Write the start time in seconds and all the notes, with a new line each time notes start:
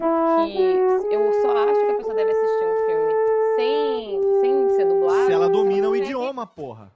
0.00 E4
0.54 F#4
0.99 G#4
2.02 A4
4.07 G4